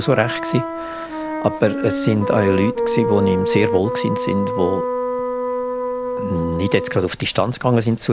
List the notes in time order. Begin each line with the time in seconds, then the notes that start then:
0.00 E4
1.09 D#4
1.62 C#4
2.18 B3
2.74 A#3
3.81 B3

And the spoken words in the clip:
so recht. Gewesen. Aber es sind auch Leute, die ihm sehr wohlgesinnt sind, die nicht jetzt gerade auf Distanz gegangen sind zu